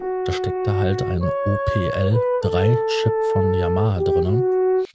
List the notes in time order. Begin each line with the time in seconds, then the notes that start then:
0.00 F#4
1.20 C#5
2.12 B4
2.41 A4
3.96 G4
4.25 F#4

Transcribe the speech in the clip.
Da steckte halt ein OPL 3 Chip von Yamaha drinne